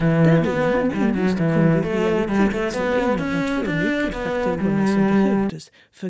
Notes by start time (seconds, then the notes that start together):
0.00 E3
0.44 B3
0.94 G3
1.14 F#3
1.38 E3
1.83 A3
2.28 G3
2.51 A3
2.73 B3
3.18 C#4
3.65 D4
4.12 B3
4.58 G3